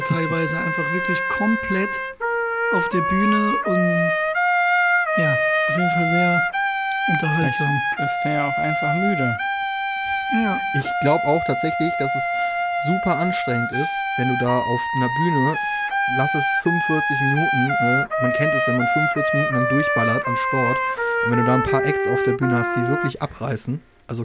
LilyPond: \new Staff \with { instrumentName = "trumpet" } { \time 4/4 \tempo 4 = 83 c''2. ais'4 | cis''4 dis''4 f''4 dis''4 | f''4 g''4 gis''4 f''4~ | f''4 g''2 f''4~ |
f''2. g''4 | ais''4. gis''8 g''4 gis''4 | g''8 f''8 dis''4 f''8 dis''8 d''4 | c''4 ais'8 a'8 g'4 f'4 | }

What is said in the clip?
teilweise einfach wirklich komplett auf der Bühne und ja, auf jeden Fall sehr Vielleicht unterhaltsam. ist der ja auch einfach müde. Ja. Ich glaube auch tatsächlich, dass es super anstrengend ist, wenn du da auf einer Bühne, lass es 45 Minuten, ne? man kennt es, wenn man 45 Minuten lang durchballert an Sport und wenn du da ein paar Acts auf der Bühne hast, die wirklich abreißen, also